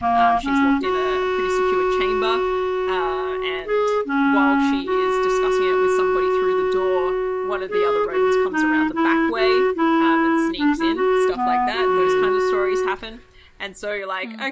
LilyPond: \new Staff \with { instrumentName = "clarinet" } { \time 4/4 \tempo 4 = 148 ais4 cis'4 fis'2~ | fis'1~ | fis'4 gis'4 cis'2 | fis'1~ |
fis'2. gis'4 | fis'4 dis'4 e'4 fis'4 | e'2 d'8 e'8 fis'4 | b4 fis'2. | }